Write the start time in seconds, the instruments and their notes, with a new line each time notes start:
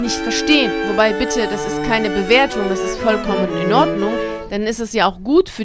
0.00 cello C#4, viola E4, violin A4 G5
1.00 viola D4, cello D4, violin F#5
1.52 cello D3
2.00 cello D4
2.25 cello C#4, viola E4
2.48 cello B3, viola F#4, violin D5
2.72 cello A3, violin C#5
2.96 cello G#3, viola B3, violin B4 E5
3.24 cello F#3, violin A4 D5
3.47 cello E3, viola E4, violin G#4 C#5
3.73 violin D5
3.97 cello A3, violin A4 C#5